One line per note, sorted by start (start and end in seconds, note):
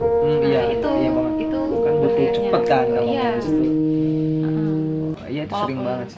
0.00 0.84 A#3
0.84 1.69 D#4
1.71 3.42 A#3
3.43 5.14 D#3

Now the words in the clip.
Hmm, Nah, iya, itu iya banget. itu kan butuh cepet kan gitu. kalau Iya. medis tuh. Heeh. Oh, iya itu sering walaupun, banget sih.